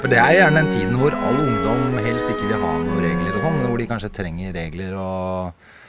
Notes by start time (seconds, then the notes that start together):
0.00 F#3 C#4 A#4 F#5
0.97 G#3 B3 G#4 E5
1.43 A#3 C#4
1.90 B3 D#4 D#5
2.38 G#3 B3
2.87 F3 C#5
3.31 G3 A#3 A#4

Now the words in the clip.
For det er gjerne den tiden hvor all ungdom helst ikke vil ha noen regler og sånn, men hvor de kanskje trenger regler og,